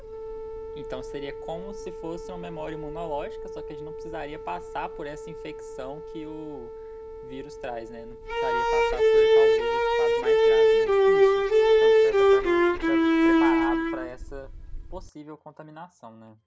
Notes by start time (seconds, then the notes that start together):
0.00 A4
8.29 A#4
8.97 A4
9.59 A#4
10.23 A4
10.87 G4
11.50 A4
12.12 G4
12.44 F4
12.82 E4